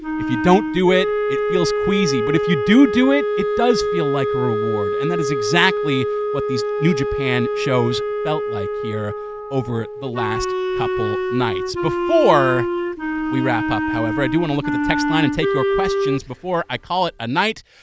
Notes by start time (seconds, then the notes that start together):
0.00 D#4
0.83 G#4
10.13 F#4
11.73 F4
12.96 D#4
14.60 D4
15.39 G4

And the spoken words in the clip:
If you don't do it, it feels queasy. But if you do do it, it does feel like a reward. And that is exactly what these New Japan shows felt like here over the last couple nights. Before we wrap up, however, I do want to look at the text line and take your questions before I call it a night.